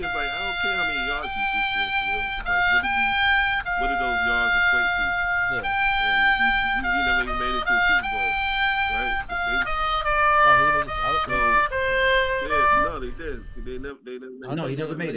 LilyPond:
\new Staff \with { instrumentName = "oboe" } { \time 4/4 \tempo 4 = 149 f''2. g''4~ | g''2 f''4 g''4~ | g''4 f''2.~ | f''2 g''2~ |
g''4 f''4 dis''4 f''4 | g''2. f''4 | dis''4 d''2 dis''4 | d''4 c''2 d''4 | }